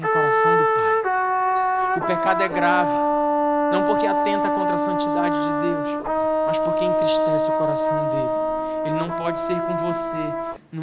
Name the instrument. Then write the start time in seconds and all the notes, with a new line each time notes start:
trombone
0.03 A4
1.03 F#4
2.01 E4
2.51 D4
6.06 D#4
9.07 E4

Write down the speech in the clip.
no coração do Pai. O pecado é grave, não porque atenta contra a santidade de Deus, mas porque entristece o coração dele. Ele não pode ser com você no